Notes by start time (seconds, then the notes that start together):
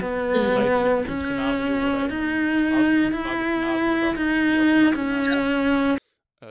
0.00 B3
1.07 C#4
2.09 D#4
3.12 E4
4.15 D#4
4.94 C#4